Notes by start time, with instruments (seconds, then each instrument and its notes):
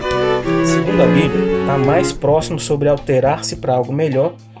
0.00 cello B3, viola F#4, violin B4 D5
0.21 violin A4
0.43 cello E3, viola E4, violin G4 C#5
0.68 violin F#4
0.85 cello F3, viola D4, violin G#4 B4
1.27 cello F#3, viola C#4, violin A4
1.51 cello F#2, violin F#4
1.70 cello C#3, violin G#4
1.94 violin F4